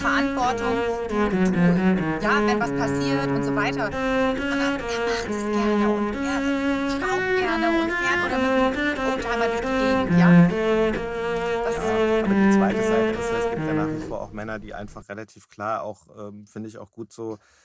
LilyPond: \new Staff \with { instrumentName = "cello" } { \time 4/4 \tempo 4 = 137 cis'4 ais4. gis8 fis8 f8 | fis8 dis8 gis4 cis2~ | cis4 c'4 cis'4 ais4 | gis2 cis'2 |
fis'4 e'4 f'4 c'4 | d'8 c'8 ais4 c'4 f4 | a4 ais2 a4 | g4 a4 ais4 dis4 | }